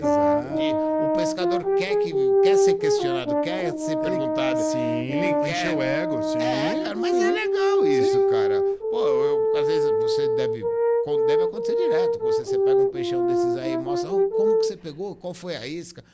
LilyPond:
\new Staff \with { instrumentName = "horn" } { \time 4/4 \tempo 4 = 130 d'4 dis'2 f'8 g'8 | gis'8 g'4. gis'8 f'8 d'8 dis'16 f'16 | dis'2. d'4 | dis'2. f'4 |
g'2. a'4~ | a'2. ais'4 | a'4 ais'4. a'8 g'4 | f'4. e'8 f'8 g'8 a'4 | }